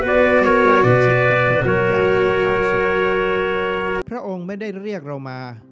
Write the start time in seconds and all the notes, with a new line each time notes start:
0.00 B3 F#4 B4
0.07 D5
0.43 A#4 C#5
0.83 B2 B4 D5
1.64 F#3 A#4 C#5